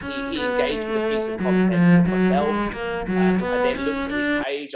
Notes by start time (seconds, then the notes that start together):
0.01 C#4
0.36 B3
0.70 A3
1.39 F#3
1.71 F3
2.06 F#3
2.37 G#3
2.72 A#3
3.07 F#3
3.40 B3
3.76 C#4
4.10 D4